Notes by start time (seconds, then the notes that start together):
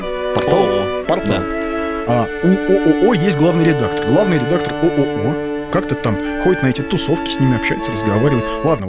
0.00 B3 F#4 B4 D5
1.03 C#4 E4 A4 E5
2.08 D4 F#5
3.12 D3
5.72 D4
6.22 G5
6.73 C#4 E4 A5
7.75 A3 C#5